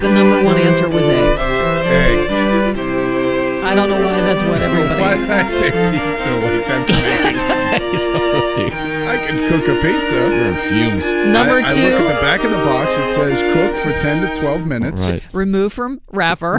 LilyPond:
<<
  \new Staff \with { instrumentName = "violin" } { \time 4/4 \tempo 4 = 131 b'4 c''4 d''4 e''4 | d''2 c''2 | d''2 e''4 f''4~ | f''2. g''4 |
a''4 ais''2 g''4~ | g''8 gis''8 ais''4. gis''8 g''4 | gis''4 g''4 f''4 dis''4~ | dis''4 f''4 g''2 | }
  \new Staff \with { instrumentName = "violin" } { \time 4/4 g'2 a'8 b'8 c''4~ | c''4 b'4 g'2~ | g'2. f'8 ais'8 | c''8 a'8 ais'2. |
c''4 d''2 ais'4~ | ais'1~ | ais'4. dis''8 d''4 ais'4 | c''4 ais'2. | }
  \new Staff \with { instrumentName = "viola" } { \time 4/4 d'4 e'4 f'4 g'4 | a'8 f'8 d'8 e'16 f'16 e'2 | b8 c'8 d'8 b8 c'2 | f'8 dis'8 d'8 dis'8 f'8 d'8 dis'4~ |
dis'4 f'2 dis'4~ | dis'4 f'8 dis'8 f'4 dis'4 | f'4 dis'8 ais'4 gis'8 g'4 | gis'4 f'4 dis'2 | }
  \new Staff \with { instrumentName = "cello" } { \time 4/4 g4 e4 d4 c8 e8 | f8 d8 g4 c2 | g8 a8 b8 g8 c'8 ais8 gis8 g8 | a8 f8 ais8 c'8 d'8 ais8 dis'8 d'8 |
c'4 ais2 dis4 | dis'4 d'2 dis'4 | d'4 dis'4 ais4 dis'4 | c'4 d'4 dis'2 | }
>>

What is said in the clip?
The number one answer was eggs. Eggs. I don't know why that's what everybody. Why did I say pizza like that's making something? you don't know, dude. I can cook a pizza. We're in fumes. Number I, I look at the back of the box. It says cook for 10 to 12 minutes. Right. Remove from wrapper.